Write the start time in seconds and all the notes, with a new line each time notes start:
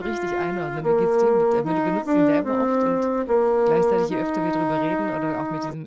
0.00 F4
0.83 A#3
1.63 D#4
2.05 D4
2.44 C4
3.27 A#3
4.08 D#4